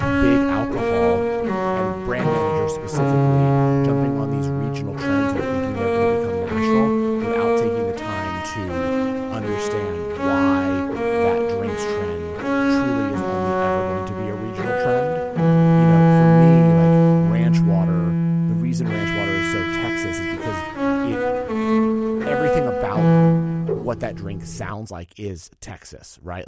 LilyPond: \new Staff \with { instrumentName = "double bass" } { \time 4/4 \tempo 4 = 81 cis'4 ais4 fis4 dis4 | cis2~ cis8. cis'8 c'8 ais16~ | ais8. a4 ais4 dis'4 c'16~ | c'8. gis4 cis'4 ais4 gis16~ |
gis8. cis'4 fis2 b16~ | b8. e2.~ e16~ | e4. e'2 dis'8 | cis'8 b8 a4 b4 e4 | }